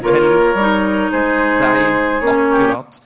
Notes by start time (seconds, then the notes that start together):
0.00 A#3 F4 A#4 C#5
0.54 G3 D#4
1.11 G#3 G#4 C5
2.20 A#3 C#4 C#5
2.51 G4